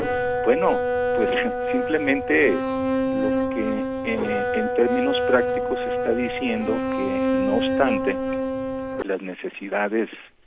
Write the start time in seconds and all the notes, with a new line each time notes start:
0.00 B3
2.39 C4
4.23 B3
6.60 C4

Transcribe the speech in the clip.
bueno pues simplemente lo que eh, en términos prácticos se está diciendo que no obstante las necesidades